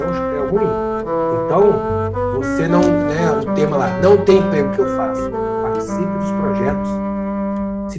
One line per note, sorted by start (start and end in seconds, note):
0.00 0.53 C4
0.54 1.04 A3
1.04 1.57 E3
1.57 2.10 A3
2.12 2.39 B3
2.39 2.65 C#4
2.67 3.16 D4
3.16 3.42 A3
3.45 3.72 G3
3.72 4.25 F#3
4.26 4.78 G3
4.78 5.31 C4
5.31 5.84 A3
5.87 7.96 G3